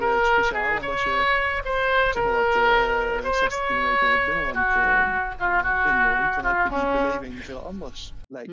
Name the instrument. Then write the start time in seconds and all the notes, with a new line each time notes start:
oboe
0.00 A#4
0.53 G#4
0.82 C#5
1.64 C5
2.15 A#4
3.23 C5
3.50 C#5
4.54 F#4
5.39 F4
5.62 F#4
6.43 F4
6.69 C#4